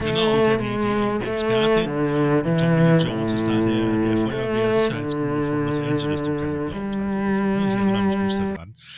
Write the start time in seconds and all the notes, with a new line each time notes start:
0.00 A3
0.59 G#3
1.25 A3
1.85 D3
2.44 E3
3.08 A2
4.31 A3
4.91 D3
6.72 G3